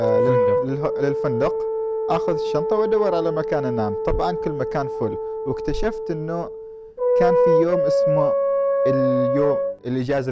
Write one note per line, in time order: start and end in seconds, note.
0.00 0.68 B4
0.68 6.96 A4
6.97 7.67 B4
7.67 9.76 C#5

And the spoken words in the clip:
لل... للفندق. آخذ الشنطة وأدور على مكان أنام. طبعا كل مكان فل. واكتشفت إنه كان في يوم اسمه اليوم الاجازة